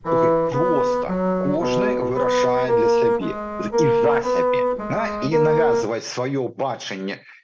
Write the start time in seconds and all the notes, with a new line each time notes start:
0.04 E3
0.51 B3
1.08 F#3
1.58 B2
2.14 B3
2.67 A#3
3.19 G#3
3.71 A#3
4.22 B3
4.78 G#3
5.30 A#3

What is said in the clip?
Слухай, просто кожны вырашае для сябе і за сябе да? і навязывать сваё бачанне